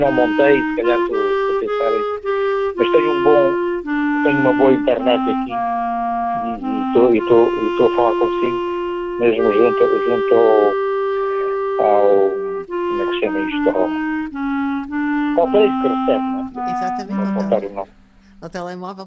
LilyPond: \new Staff \with { instrumentName = "clarinet" } { \time 4/4 \tempo 4 = 109 dis'4. f'8 g'4 gis'4 | g'4 f'2 d'4~ | d'4 c'4 ais2 | c'4 f'2.~ |
f'4 g'2.~ | g'2. f'4 | dis'8 d'8 dis'4 cis'4 d'4 | c'2 b4 g4 | }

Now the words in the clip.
não montei, se calhar estou, a pensar em mas tenho um bom, tenho uma boa internet aqui e estou a falar consigo, mesmo junto, junto ao, ao, como é que se chama isto, ao, país que recebe, não é? Exatamente, ao, ao, ao telemóvel,